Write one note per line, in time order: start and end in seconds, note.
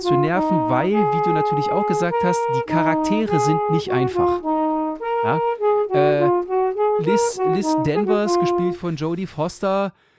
0.00 0.29 F4
0.31 0.89 D#4
0.90 2.07 G#4
2.09 2.65 A#4
2.65 3.24 D#4
3.24 3.83 G#4
3.84 4.11 F#4
4.11 4.40 F4
4.40 4.98 D#4
4.99 5.57 A#4
5.57 5.86 G#4
5.86 6.15 F#4
6.16 6.45 F4
6.45 6.74 F#4
6.74 7.03 G#4
7.03 7.32 A#4
7.33 7.60 F#4
7.60 7.89 D#4
7.94 8.03 G#4
8.03 8.17 F#4
8.21 8.79 F4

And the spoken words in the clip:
zu nerven, weil, wie du natürlich auch gesagt hast, die Charaktere sind nicht einfach. Ja? Äh, Liz, Liz Danvers, gespielt von Jodie Foster,